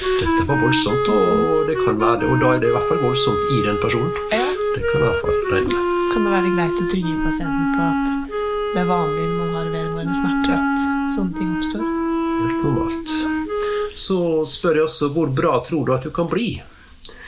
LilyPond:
\new Staff \with { instrumentName = "clarinet" } { \time 4/4 \tempo 4 = 138 fis'8 e'8 dis'4 gis'2 | fis'8 f'8 dis'4 gis'2~ | gis'2 fis'8 gis'8 ais'4 | gis'8 fis'8 f'2. |
dis'4 cis'2 gis'4~ | gis'2. cis'4~ | cis'2 dis'4 e'4~ | e'2 dis'4 gis'4 | }